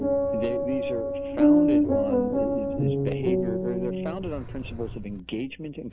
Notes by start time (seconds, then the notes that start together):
0.00 C#4
1.38 D4
1.88 C#4
2.10 B3
2.32 C#4
2.78 C#3
3.25 F#3